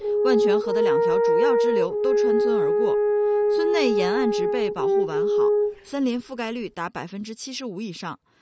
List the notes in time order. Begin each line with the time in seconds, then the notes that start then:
0.00 G#4
0.63 A#4
1.89 G#4
4.77 G4
5.09 G#4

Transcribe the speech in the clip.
万泉河的两条主要支流都穿村而过。村内沿岸植被保护完好，森林覆盖率达百分之七十五以上。